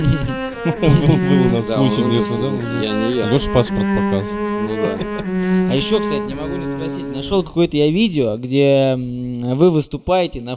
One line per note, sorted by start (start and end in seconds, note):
0.00 0.26 C#4
0.26 0.52 C4
0.52 0.76 A#3
0.76 1.02 G#3
1.04 1.56 F#3
1.56 2.61 G#3
2.61 2.86 C#4
2.86 3.12 C4
3.12 3.39 A#3
3.39 3.65 G#3
3.68 4.19 G3
4.19 4.70 G#3
4.70 4.96 A3
5.01 5.24 G#3
5.24 5.77 F#3
5.79 6.31 G#3
6.33 7.38 C#3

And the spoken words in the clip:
Был у нас случай ну, то где-то, да? Я не я. Леша паспорт показывал. Ну да. А еще, кстати, не могу не спросить, нашел какое-то я видео, где вы выступаете на